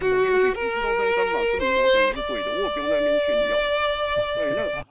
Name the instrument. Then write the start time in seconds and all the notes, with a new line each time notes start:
violin
0.01 F#4
0.54 A#4
1.59 C5
2.15 D5